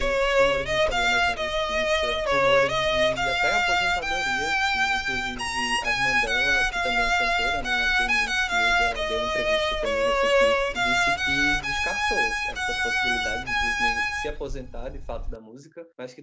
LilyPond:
\new Staff \with { instrumentName = "violin" } { \time 4/4 \tempo 4 = 134 cis''4. dis''8 f''4 dis''4~ | dis''4 cis''4 dis''4 f''4~ | f''4 g''2. | ais''4 gis''4 fis''4 f''4~ |
f''4 fis''4 gis''8 fis''8 f''4 | dis''2 cis''2 | f''4 fis''4 gis''2 | fis''2 gis''2 | }